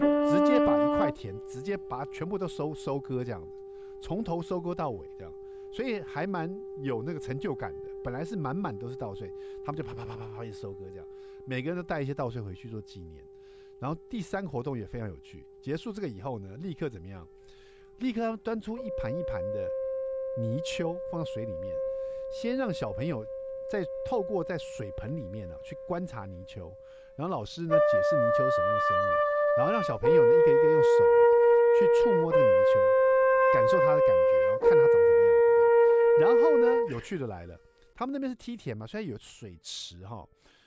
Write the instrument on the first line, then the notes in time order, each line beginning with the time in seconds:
horn
0.00 D4
1.15 G4
18.76 C5
27.69 D5
30.03 A#4
32.30 C5
34.62 A#4